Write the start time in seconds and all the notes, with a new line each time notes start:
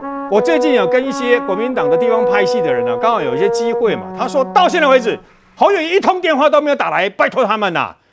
0.00 C#4
0.32 B3
1.02 C#4
1.73 B3
3.14 A#3
3.84 F#3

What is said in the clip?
我最近有跟一些国民党的地方派系的人呢、啊，刚好有一些机会嘛。他说到现在为止，侯友宜一通电话都没有打来，拜托他们呐、啊。